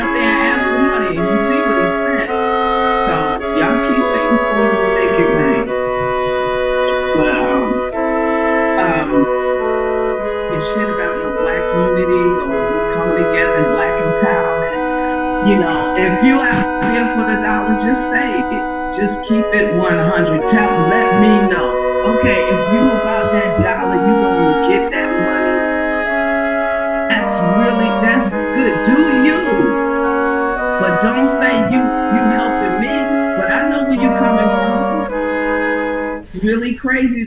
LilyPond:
<<
  \new Staff \with { instrumentName = "flute" } { \time 4/4 \tempo 4 = 53 cis''8 dis''8 e''4 fis''4 e''4~ | e''4 dis''2 e''4 | dis''2. e''4~ | e''4 fis''2.~ |
fis''4 dis''4 fis''4 dis''4 | e''4 fis''4 dis''4 e''4 | dis''8 cis''8 b'4 cis''4 dis''8 e''8 | fis''4 e''4 dis''8 cis''8 b'4 | }
  \new Staff \with { instrumentName = "oboe" } { \time 4/4 gis'4 cis''4 dis''4 cis''4~ | cis''4 b'2 a'4 | b'1~ | b'1~ |
b'2 cis''4 b'4~ | b'4 ais'4 gis'2 | ais'4 gis'4. fis'4. | gis'2 ais'4 gis'4 | }
  \new Staff \with { instrumentName = "clarinet" } { \time 4/4 e'8 fis'8 gis'4 a'4 gis'4 | g'4 fis'2 e'4 | fis'4 gis'4 a'8 fis'8 gis'4~ | gis'4 dis'2.~ |
dis'4 gis'4 fis'2 | gis'4 cis'4 dis'4 cis'4 | ais4 dis'4 cis'4 b8 cis'8 | dis'4 cis'4 ais4 dis'4 | }
  \new Staff \with { instrumentName = "bassoon" } { \time 4/4 cis4 cis'4 c'4 cis'8 b8 | ais4 b2 c'4 | b8 a8 gis4 b4 e4~ | e4 b2.~ |
b2 ais4 b4 | gis4 ais4 c'4 cis'4 | g4 gis4 ais4 b4 | c'4 cis'4 g4 gis4 | }
>>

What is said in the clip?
up there and asked for money and you see what he sent. So y'all keep waiting for him to make it rain. But um um give shit about no black unity or we're coming together and black empowerment. You know, if you out there for the dollar, just say it. Just keep it 100. Tell, let me know. Okay, if you about that dollar, you going to get that money. That's really that's good. Do you? But don't say you you helping me. But I know where you coming from. It's really crazy